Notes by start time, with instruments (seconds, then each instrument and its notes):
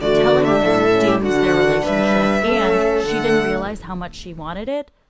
0.00 cello D3, horn A3, viola F#4, violin D5
0.30 horn D4
0.43 viola G4, violin E5
0.61 cello A2, viola A4
0.90 horn C#4
1.07 viola G4
1.21 cello D3, horn D4, viola F#4, violin F#5
1.82 cello G3, viola B4, violin E5
2.42 cello A3, horn C#4, viola A4
3.03 cello D3, horn A3, violin F#5